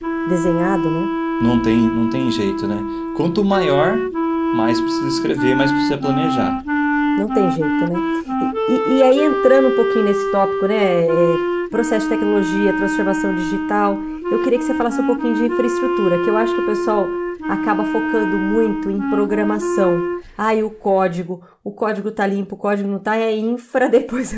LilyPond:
\new Staff \with { instrumentName = "clarinet" } { \time 4/4 \tempo 4 = 95 e'1~ | e'4. fis'4 e'4.~ | e'8 d'4 c'4 d'4 c'8 | d'8 e'8 c'8 a'4 g'4.~ |
g'4. f'4 dis'4.~ | dis'2~ dis'8 f'8 dis'8 cis'8 | dis'8 f'2. dis'8~ | dis'2 cis'8 dis'8 f'4 | }